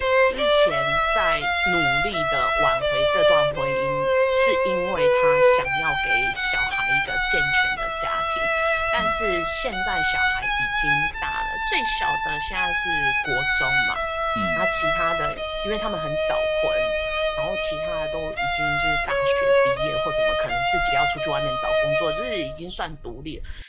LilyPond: \new Staff \with { instrumentName = "violin" } { \time 4/4 \tempo 4 = 85 c''8 d''8 e''4 f''4 e''4 | d''4 c''2 b'4 | g''4 fis''8 g''8 fis''4 e''4~ | e''4.~ e''16 fis''4 gis''4 a''16~ |
a''4.~ a''16 gis''4 fis''4 e''16~ | e''4.~ e''16 dis''2~ dis''16~ | dis''2 f''4 cis''4 | dis''4 f''4 dis''2 | }